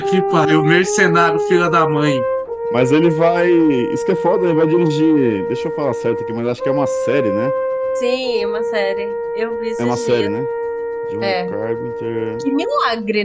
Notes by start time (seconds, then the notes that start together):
0.00 G4
0.82 G#4
1.64 A#4
2.04 C5
2.47 A#4
6.58 C5
8.23 A#4